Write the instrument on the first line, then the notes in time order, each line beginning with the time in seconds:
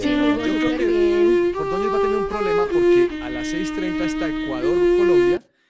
viola
0.02 D4
0.38 D#4
0.78 F4
1.53 G4
2.31 G#4
2.70 F4
3.09 D#4
4.61 F4